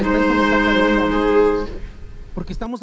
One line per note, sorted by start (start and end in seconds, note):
0.00 1.66 G#3
0.00 1.64 D#4
0.00 1.66 C5
0.00 1.10 C5
1.10 1.65 G#4